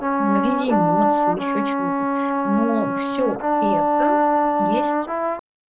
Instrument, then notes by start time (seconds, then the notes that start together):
trombone
0.00 C#4
0.70 D4
1.37 C#4
3.40 D4
5.07 E4